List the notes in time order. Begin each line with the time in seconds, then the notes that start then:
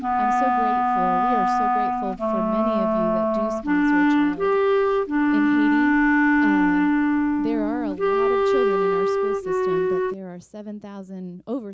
0.00 B3
2.18 A3
3.63 D4
4.36 G4
5.06 D4
7.97 G4
9.41 F#4